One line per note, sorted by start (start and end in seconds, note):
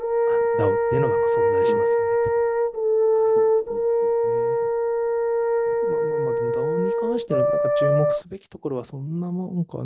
0.00 2.73 A#4
2.74 3.64 A4
3.66 7.30 A#4
7.30 8.21 D5